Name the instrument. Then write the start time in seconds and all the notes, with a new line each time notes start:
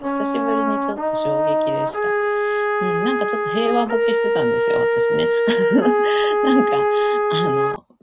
trombone
0.00 C#4
0.95 D#4
1.93 G#4
3.88 A#4
5.81 G#4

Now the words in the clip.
久しぶりにちょっと衝撃でした。うん、なんかちょっと平和ボケしてたんですよ、私ね。なんか、あの、